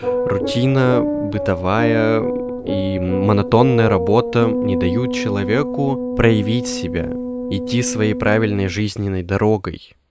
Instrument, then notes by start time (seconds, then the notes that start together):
tuba
0.02 B3
0.42 C#4
0.89 D4
1.32 C#4
1.76 D4
2.19 B3
2.66 C#4
3.08 B3
3.53 A#3
4.38 B3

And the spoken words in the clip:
Рутина, бытовая и монотонная работа не дают человеку проявить себя, идти своей правильной жизненной дорогой.